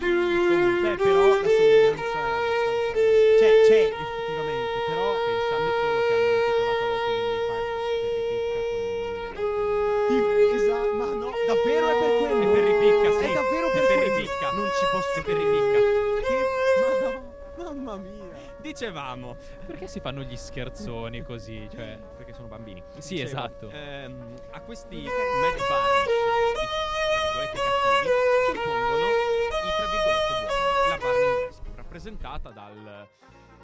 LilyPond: \new Staff \with { instrumentName = "violin" } { \time 4/4 \tempo 4 = 61 f'4 g'8 a'8 ais'4 a'4 | ais'1~ | ais'4. gis'2 ais'8~ | ais'8 gis'4 c''4 cis''4 gis'8~ |
gis'8 c''4 cis''2~ cis''8~ | cis''1~ | cis''4. b'8 cis''8 ais'8 dis''4 | cis''8 b'8 ais'4 dis''4 cis''8 b'8 | }